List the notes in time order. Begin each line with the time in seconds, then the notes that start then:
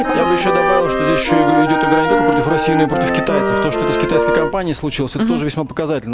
0.00 C4 D#4 D#5 G#5
0.21 F4
0.41 B3 G4 D5 G5
0.83 C4 C5 D#5
1.24 D4 F4 A#4 F5
1.65 D#4 G5
2.04 A#3 D4 F5
2.43 D#3 D#4 G5
2.67 D4
2.86 F3 C4 A4 F5
3.06 D#5
3.26 G3 G4 A#4
3.70 A3 F4 C5
4.08 A#3 A#4 D5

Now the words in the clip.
Я бы Пожалуйста. еще добавил, что здесь еще идет игра не только против России, но и против китайцев. То, что это с китайской компанией случилось, это тоже весьма показательно.